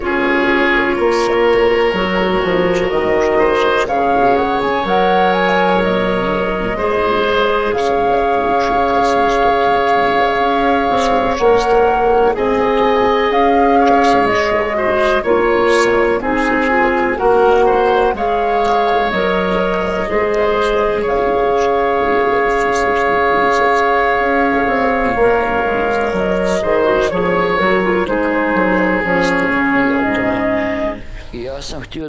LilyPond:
<<
  \new Staff \with { instrumentName = "flute" } { \time 4/4 \tempo 4 = 62 cis''2. dis''4 | f''8 fis''16 gis''16 fis''8 gis''8 dis''2 | f''2.~ f''8. fis''16~ | fis''8. gis''4 f''4 dis''4 cis''16~ |
cis''8. gis''4 fis''4 f''4 dis''16~ | dis''4.~ dis''16 f''2~ f''16~ | f''2. dis''4 | cis''8 ais'8 c''4 cis''4 dis''4 | }
  \new Staff \with { instrumentName = "oboe" } { \time 4/4 gis'4 ais'2~ ais'8 c''8 | cis''2. c''4 | cis''1~ | cis''8. dis''4. cis''4 c''8 cis''16~ |
cis''8. gis'4 ais'8 c''8 cis''4~ cis''16~ | cis''8. c''4 cis''2~ cis''16~ | cis''2.~ cis''8 c''8 | cis''4 gis'2. | }
  \new Staff \with { instrumentName = "clarinet" } { \time 4/4 f'2 fis'2 | gis'4 ais'2 gis'4~ | gis'2.~ gis'8. ais'16~ | ais'8. gis'2~ gis'8 fis'8 f'16~ |
f'8. dis'8 f'8 fis'4 gis'4 ais'16~ | ais'8. gis'2.~ gis'16~ | gis'2 ais'4. gis'16 fis'16 | gis'8 fis'16 f'16 dis'4 cis'2 | }
  \new Staff \with { instrumentName = "bassoon" } { \time 4/4 cis'4 ais4 fis8 f8 dis4 | cis4 fis2 gis4 | cis2~ cis8. cis'8 c'8 ais16~ | ais8. c'4 cis'4 gis4 ais16~ |
ais8. c'4 ais4 gis4 fis16~ | fis8. gis4 cis2~ cis16~ | cis4 cis'8 c'8 ais8 gis8 fis8 dis8 | f8 fis8 gis8 fis8 f8 cis8 gis,4 | }
>>